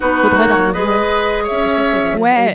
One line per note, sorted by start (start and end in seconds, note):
0.00 0.37 B3
0.00 0.72 D#4
0.00 0.73 F#4
0.00 0.37 B4
0.37 0.73 A#3
0.37 0.72 C#5
0.72 1.49 G#3
0.72 2.18 G#4
0.72 1.43 B4
0.72 1.46 D#5
1.43 2.16 C#5
1.43 2.18 E5
1.50 2.18 C#4